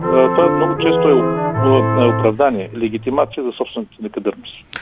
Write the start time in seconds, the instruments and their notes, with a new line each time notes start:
0.00 tuba F3, trombone C4, horn A4, trumpet A4
0.38 tuba D3, horn F4
0.76 tuba E3, trombone B3, horn E4, trumpet G#4
1.17 trombone C4
1.35 trombone D4
1.53 tuba A2, trombone C4, trumpet A4